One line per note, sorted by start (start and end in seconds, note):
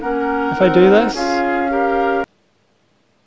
0.00 0.57 A#3
0.00 0.56 C#4
0.00 1.14 A#4
0.00 1.13 F#5
0.56 1.12 C4
0.56 1.12 D#4
1.12 2.24 C#4
1.12 1.69 F4
1.12 1.71 G#4
1.12 2.24 F5
1.69 2.24 G4
1.69 2.24 A#4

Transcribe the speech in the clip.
if I do this?